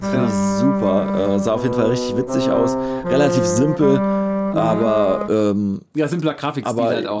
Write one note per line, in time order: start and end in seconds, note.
0.01 1.50 G3
1.50 2.26 B2
2.26 3.02 C3
3.03 3.79 F3
3.79 4.55 G3
4.55 5.29 G#3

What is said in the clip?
Finde Ja. ich super. Äh, sah auf jeden Fall richtig witzig aus. Relativ simpel, aber ähm, ja, simpler Grafikstil aber halt auch.